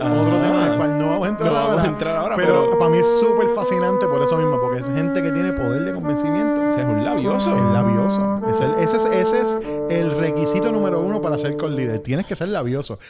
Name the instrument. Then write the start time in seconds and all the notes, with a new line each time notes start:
bassoon
0.00 D4
1.22 G#3
2.41 A#3
3.57 B3
4.78 C#4
6.02 D4
7.22 G3
8.40 A3
9.62 D3